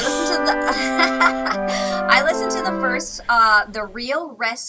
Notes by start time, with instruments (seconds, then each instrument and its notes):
0.00 bassoon B3, clarinet D4, oboe G4, flute D5
0.74 bassoon C4, clarinet C4, flute E5
1.50 bassoon G3, clarinet B3, flute D5
1.89 oboe F4
2.26 bassoon A3, clarinet C4, oboe E4, flute C5
2.63 bassoon G3, clarinet E4